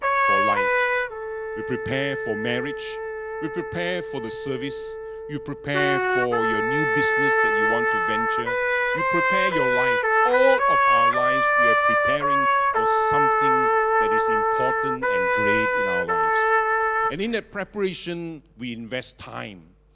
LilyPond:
\new Staff \with { instrumentName = "trumpet" } { \time 4/4 \tempo 4 = 112 cis''4 b'4 a'2~ | a'1~ | a'2~ a'8. fis'4 a'16~ | a'2.~ a'8. b'16~ |
b'8. c''4 b'4 a'8 b'8 cis''16~ | cis''8. d''2 cis''4 a'16~ | a'1 | b'2 a'2 | }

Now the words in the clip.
for life. We prepare for marriage. We prepare for the service. You prepare for your new business that you want to venture. You prepare your life. All of our lives, we are preparing for something that is important and great in our lives. And in that preparation, we invest time,